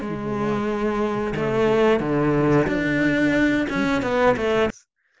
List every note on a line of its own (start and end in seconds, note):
0.00 1.33 G#3
1.35 2.00 A3
2.00 2.66 D3
2.67 3.67 D4
3.69 4.02 C#4
4.02 4.35 B3
4.36 4.70 A3